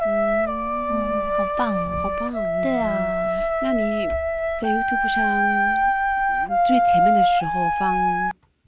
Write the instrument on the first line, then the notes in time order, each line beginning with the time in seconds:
flute
0.00 E5
0.46 D5
2.32 E5
4.62 G5
6.47 F5
7.39 G#5